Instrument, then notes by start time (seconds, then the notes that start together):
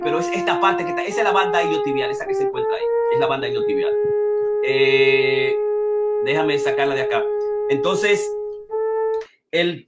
horn
0.00 F4
1.09 G#4
2.25 G4
2.54 A4
2.79 A#4
3.38 G#4
8.69 A4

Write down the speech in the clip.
pero es esta parte que está, esa es la banda iliotibial, esa que se encuentra ahí, es la banda iliotibial. déjame sacarla de acá. Entonces, el,